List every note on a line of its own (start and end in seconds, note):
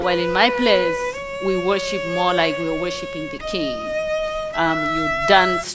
0.02 1.13 B4
1.13 3.40 C#5
3.40 4.52 D#5
4.52 5.63 E5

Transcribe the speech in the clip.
while in my place, we worship more like we're worshiping the King. Um, you dance